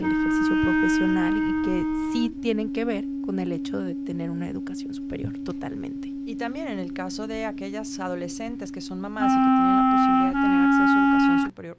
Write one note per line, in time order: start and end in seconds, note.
0.00 2.29 D#4
2.29 9.18 C#4
9.18 10.32 C4
10.32 11.47 C#4